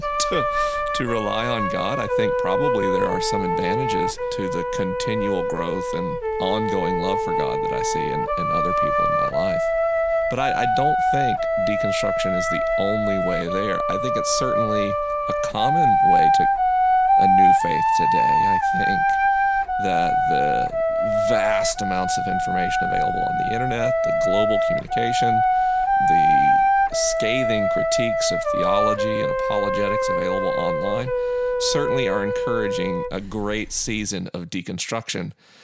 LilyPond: \new Staff \with { instrumentName = "flute" } { \time 4/4 \tempo 4 = 58 d''4 cis''4 b'4 a'4 | b'2 a'2 | d''4 e''4 fis''4 e''4~ | e''4 d''2 g''4 |
fis''8 g''8 a''4 g''4 fis''4 | e''4 fis''2 e''4 | fis''4 g''4 e''4. d''8 | c''2 b'2 | }